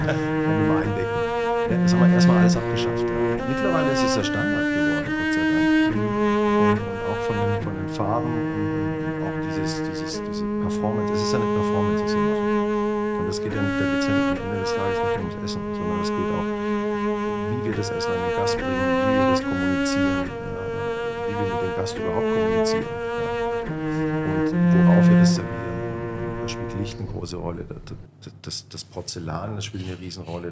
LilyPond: \new Staff \with { instrumentName = "cello" } { \time 4/4 \tempo 4 = 71 dis4 ais4 f4 ais,4 | c'4 d'4 dis'4 gis4 | ais4 dis2. | gis1 |
cis'4 ais4 gis2~ | gis4 ais4 c'4 cis'4 | ais2 a4 ais4 | dis4 f4 ais,2 | }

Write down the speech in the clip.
mit dem Eindecken. das haben wir erstmal alles abgeschafft. Ja. Mittlerweile ist es ja Standard geworden, Gott sei Dank. Mhm und, und auch von den, von den Farben und, und, und auch dieses, dieses, diese Performance. Es ist ja eine Performance, was wir machen. Und das geht ja, da geht es ja am Ende des Tages nicht nur ums Essen, sondern es geht auch, wie wir das Essen an den Gast bringen, wie wir das kommunizieren, äh, wie wir mit dem Gast überhaupt kommunizieren. Ja. Und worauf wir das servieren. Und, und da spielt Licht eine große Rolle. Das, das, das Porzellan, das spielt eine Riesenrolle.